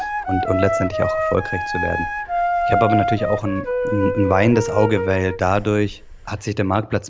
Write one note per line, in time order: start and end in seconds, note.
0.00 0.23 G#5
0.24 0.44 F#5
0.44 0.89 E5
0.90 1.35 D#5
1.36 2.26 G#5
2.27 3.17 F5
3.17 3.40 D#5
3.42 3.64 C#5
3.64 4.51 B4
4.51 5.41 A#4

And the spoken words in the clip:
und, und letztendlich auch erfolgreich zu werden. Ich habe aber natürlich auch ein, ein weinendes Auge, weil dadurch hat sich der Marktplatz